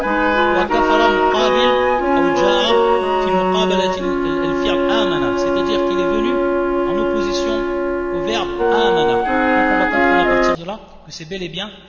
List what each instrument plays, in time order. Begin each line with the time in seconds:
0.00 bassoon G#3, clarinet D#4, oboe B4, flute G#5
0.34 clarinet F4
0.67 bassoon D#4, clarinet F#4, oboe A#4, flute A#5
1.34 bassoon B3, oboe D#5, flute G#5
1.96 bassoon C#4, clarinet F4
2.02 oboe C#5
2.33 bassoon B3
2.66 bassoon A#3, clarinet F#4, flute A#5
3.00 bassoon G#3
3.30 bassoon F#3
3.98 bassoon C#4, clarinet F4, flute G#5
8.57 bassoon A#3, flute F#5
9.23 bassoon C4, clarinet D#4, oboe G#4
9.88 bassoon C#4, clarinet F4, flute F5
10.23 bassoon C4, flute D#5